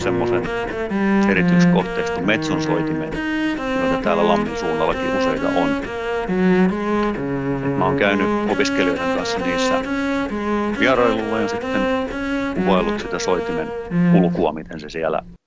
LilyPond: \new Staff \with { instrumentName = "cello" } { \time 4/4 \tempo 4 = 134 ais,4 ais8 a8 g4 f4 | ais4 dis2 dis'4 | c'4 gis4 ais4 c'4 | cis'4 ais4 fis4 gis4 |
cis2 gis4 cis'4 | c'8 ais8 c'4 cis'4 gis4 | cis'8 c'8 ais4 c'4 cis'4 | fis8 gis8 ais2 f4 | }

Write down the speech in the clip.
semmoisen erityiskohteiston metsonsoitimen, joita täällä Lammin suunnallakin useita on. Et mä oon käynyt opiskelijoiden kanssa niissä vierailulla ja sitten kuvaillut sitä soitimen kulkua, miten se siellä